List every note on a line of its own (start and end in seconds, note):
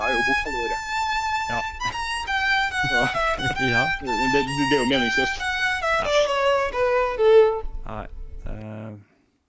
0.00 0.45 G#5
0.45 1.80 A5
1.80 1.91 B5
1.92 2.26 A#5
2.27 2.70 G5
2.70 3.14 F#5
3.14 3.36 E5
3.38 3.55 F#5
3.55 3.99 G5
4.06 4.47 A5
4.47 4.91 A#5
4.92 5.37 G5
5.39 5.81 F#5
5.81 6.04 E5
6.04 6.26 D5
6.26 6.71 C#5
6.72 7.16 B4
7.16 7.61 A4